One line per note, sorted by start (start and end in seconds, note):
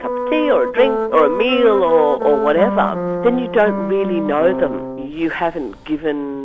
0.00 0.72 B3
0.74 1.09 A3
1.09 1.45 B3
1.47 1.83 C4
1.83 2.18 B3
2.18 2.54 A3
2.55 2.91 G3
2.91 3.63 F3
3.63 4.35 G3
4.36 5.08 C3